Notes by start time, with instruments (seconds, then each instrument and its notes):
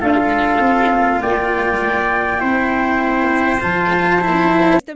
0.00 tuba D4, cello F4, trumpet A4, flute F5
0.59 tuba C4
1.21 tuba A#3, trumpet D5, flute G5
2.38 tuba C4, cello E4, trumpet C5
3.60 tuba F3, cello F4, flute A5
4.20 cello E4